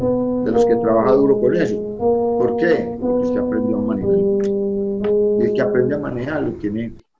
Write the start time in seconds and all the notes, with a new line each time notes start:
0.00 B3
0.52 A#3
1.00 G#3
1.99 A#3
3.01 B3
4.02 G3
4.99 G#3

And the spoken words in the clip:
de los que trabaja duro con eso. ¿Por qué? Porque usted aprendió a manejarlo. Y el que aprende a manejarlo tiene